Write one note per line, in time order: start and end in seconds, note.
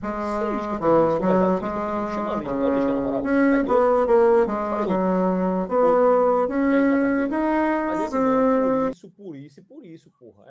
0.02 0.80 G#3
0.80 1.20 E3
1.21 1.60 F#3
1.60 2.41 G#3
2.43 3.23 C#3
3.23 3.63 C#4
3.67 4.07 B3
4.07 4.46 A#3
4.46 4.86 G#3
4.87 5.68 F#3
5.68 6.48 B3
6.48 7.29 C#4
7.30 8.10 D#4
8.10 8.92 C4